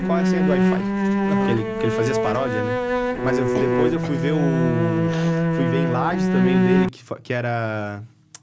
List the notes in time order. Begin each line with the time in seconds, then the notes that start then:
0.00 F#3
0.78 G3
1.57 A3
2.35 B3
3.17 B2
3.91 E3
6.11 F#3